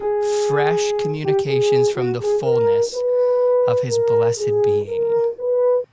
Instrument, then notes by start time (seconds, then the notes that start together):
horn
0.00 G#4
1.23 G4
1.46 G#4
1.95 F#4
2.20 G#4
2.43 A#4
2.93 B4
3.88 A#4
4.36 G#4
4.87 A#4
5.38 B4